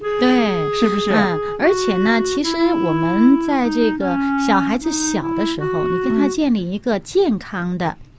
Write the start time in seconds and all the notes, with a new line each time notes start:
0.00 G#4
1.60 F#4
2.41 E4
3.60 D#4
3.97 C#4
4.81 D#4
5.20 E4
5.57 F#4